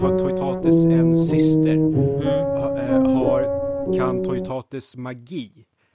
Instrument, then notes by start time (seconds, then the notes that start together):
tuba
0.00 F#3
0.63 E3
1.28 D#3
1.95 C#3
2.23 C#4
2.88 C4
3.23 C#4
3.86 F#3